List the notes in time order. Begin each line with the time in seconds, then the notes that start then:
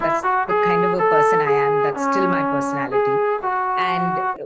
0.00 E4
0.23 F#4
0.48 G#4
0.99 A4
1.45 G#4
1.94 C#4
2.91 G#4
3.42 F#4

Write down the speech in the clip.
That's the kind of a person I am. That's still my personality. And